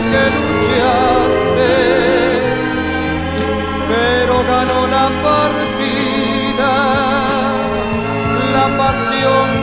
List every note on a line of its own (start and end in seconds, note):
0.00 0.80 A#3
0.00 0.40 A#4
0.00 0.80 C#5
0.00 0.41 G5
0.40 0.80 G#4
0.40 0.81 F5
0.80 1.60 C4
0.80 1.62 G4
0.80 1.60 C5
0.80 1.61 D#5
1.60 2.41 D4
1.60 2.42 F4
1.60 3.20 A#4
1.60 2.40 F5
2.40 3.20 D#4
2.40 7.20 D#4
2.40 3.20 G5
3.20 8.00 G#3
3.20 8.01 C5
3.20 7.20 G#5
7.20 8.79 G#4
7.20 8.00 D#5
8.01 8.79 C#4
8.01 9.59 C#5
8.01 8.81 F5
8.79 9.59 A#3
8.79 9.59 A#4
8.79 9.59 G5